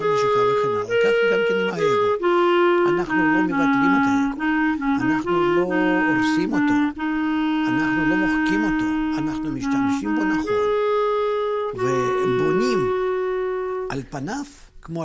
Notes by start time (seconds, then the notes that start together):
0.00 G#4
0.87 A#4
1.75 G#4
2.19 F4
3.06 D#4
3.47 C#4
4.36 D#4
4.77 C#4
4.98 D#4
5.23 F4
5.66 D#4
6.48 D4
6.96 D#4
9.57 C#4
10.01 D#4
10.44 G#4
11.75 F#4